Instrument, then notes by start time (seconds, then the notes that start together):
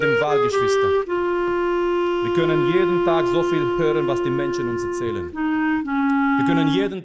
clarinet
0.00 A#4
0.26 G#4
0.51 G4
1.06 F4
5.32 D#4
5.83 C#4